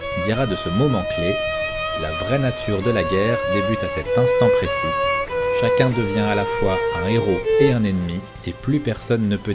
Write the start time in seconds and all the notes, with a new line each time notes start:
0.00 C#5
0.32 D#5
2.80 C#5
4.05 B4
4.64 C#5
5.28 B4
5.92 A#4
7.43 A4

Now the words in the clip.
dira de ce moment clé La vraie nature de la guerre débute à cet instant précis Chacun devient à la fois un héros et un ennemi, et plus personne ne peut